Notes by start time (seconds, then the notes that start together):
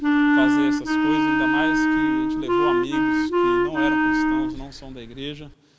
0.00 D4
0.83 D#4
2.44 F4
2.87 D#4
3.29 F4
3.70 D#4